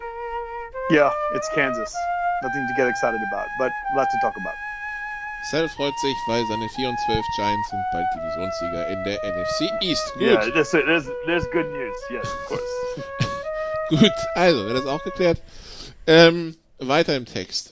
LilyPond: \new Staff \with { instrumentName = "flute" } { \time 4/4 \tempo 4 = 125 ais'4. c''8 d''4 dis''4 | f''4 g''2 gis''4 | g''4 gis''2. | ais''2 gis''4 ais''4 |
fis''4 e''2 dis''4 | e''8 dis''8 cis''2 b'4~ | b'4 cis''4 b'4 cis''4 | dis''4 e''4 cis''2 | }